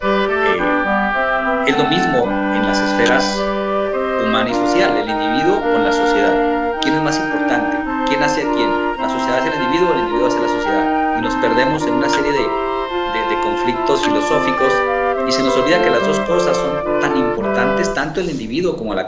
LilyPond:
<<
  \new Staff \with { instrumentName = "flute" } { \time 4/4 \tempo 4 = 107 d''2 e''4 fis''4 | g''2 d''4 dis''4 | f''4 g''4 f''2 | g''2 a''4 ais''4~ |
ais''4 a''4 ais''4 g''4 | a''4 ais''2 a''4~ | a''2 g''8 f''8 e''4 | f''8 e''8 d''2 e''4 | }
  \new Staff \with { instrumentName = "oboe" } { \time 4/4 b'8 a'8 g'2 a'4 | b'2. c''4 | ais'1~ | ais'2 c''4 ais'4 |
c''2 ais'2 | c''4 ais'4 c''2~ | c''4 d''2 c''4~ | c''2 b'8 a'8 b'4 | }
  \new Staff \with { instrumentName = "clarinet" } { \time 4/4 g'4 d'8 b8 c'2 | d'2 g'2 | f'4 dis'4 d'2 | dis'2. f'4 |
c'4 f'2 dis'4~ | dis'4 f'4 g'4 f'4~ | f'2 g'2 | f'8 g'8 a'4 f'4 g'4 | }
  \new Staff \with { instrumentName = "bassoon" } { \time 4/4 g8 a8 b8 g8 c'8 b8 a4 | g2. c'4 | d'4 dis'4 ais2 | dis'4 d'4 c'4 d'4 |
e'4 f'4 d'4 dis'4 | c'4 d'4 e'4 f'4~ | f'8 e'8 d'8 c'8 b4 c'8 b8 | a8 g8 f4 d4 g4 | }
>>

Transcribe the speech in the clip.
Eh, es lo mismo en las esferas humana y social, el individuo con la sociedad. ¿Quién es más importante? ¿Quién hace a quién? ¿La sociedad hace el individuo o el individuo hace la sociedad? Y nos perdemos en una serie de, de, conflictos filosóficos y se nos olvida que las dos cosas son tan importantes, tanto el individuo como la